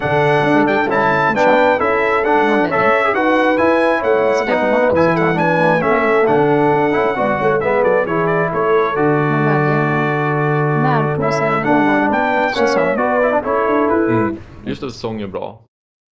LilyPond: <<
  \new Staff \with { instrumentName = "trumpet" } { \time 4/4 \tempo 4 = 134 fis''4. g''8 a''4 g''4 | e''4 fis''4 e''4 fis''4 | gis''4 fis''2 gis''8 fis''8 | gis''4 e''4 fis''2~ |
fis''4 e''8 d''8 cis''8 d''8 cis''4 | d''1~ | d''4 e''4 fis''4 g''4 | fis''8 e''8 d''4 cis''4 b'4 | }
  \new Staff \with { instrumentName = "horn" } { \time 4/4 a'2. b'4 | a'2 cis''4 b'4~ | b'4 cis''4 b'4. a'8 | b'4 a'2. |
d''8 cis''8 b'8 a'8 gis'4 a'4~ | a'1~ | a'2. b'4 | cis''4 b'4 a'2 | }
  \new Staff \with { instrumentName = "trombone" } { \time 4/4 d'2 e'4 d'4 | e'4 d'4 a'8. gis'16 fis'4 | e'2 dis'4 e'4 | d'4 cis'4 d'4. e'8 |
fis'4 b4 e'2 | fis'1~ | fis'4 e'4 d'2 | cis'4 fis'8 e'16 d'16 e'2 | }
  \new Staff \with { instrumentName = "tuba" } { \time 4/4 d4 d'4 cis'4 b4 | cis'4 d'4 cis'4 dis'4 | e'4 a4 b4 e4~ | e4 a4 d4 d'8 cis'8 |
b8 a8 gis8 fis8 e4 a4 | d1~ | d4 cis'4 d'4 b4 | ais4 b4 cis'8 d'8 e'4 | }
>>